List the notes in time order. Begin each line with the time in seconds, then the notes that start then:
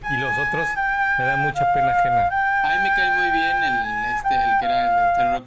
0.02 G#5
0.75 G5
1.53 F5
2.29 G5
3.83 G#5
4.23 G5
4.62 F5